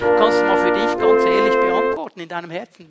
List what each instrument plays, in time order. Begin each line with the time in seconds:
0.00 tuba A#3, trombone D4, horn F4, trumpet A#4
0.98 tuba A3, trombone C4, trumpet C5